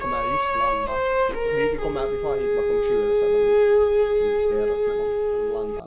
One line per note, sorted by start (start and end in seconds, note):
0.00 0.87 C#5
0.87 1.31 C5
1.34 1.78 A#4
1.78 5.80 G#4